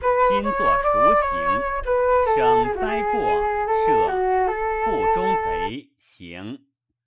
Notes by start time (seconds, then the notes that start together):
0.02 B4
0.43 C#5
0.83 D5
1.21 C#5
1.85 B4
2.26 A4
2.63 G#4
2.75 F#4
2.87 G#4
3.67 A4
4.07 F#4
4.47 A4